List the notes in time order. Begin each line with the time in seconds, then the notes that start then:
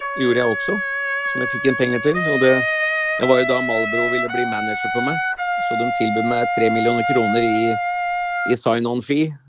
0.00 C#5
2.13 D#5
3.21 E5
4.29 F#5
5.37 F5